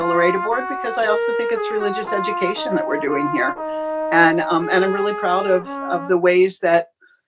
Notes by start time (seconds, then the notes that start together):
0.00 F4
0.51 F#4
1.05 A#4
1.56 G#4
1.79 F#4
2.06 F4
2.56 D#4
3.08 F4
3.56 D#4
4.59 G#4
5.63 C#4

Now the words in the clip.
LREDA board because I also think it's religious education that we're doing here. And, um, and I'm really proud of, of the ways that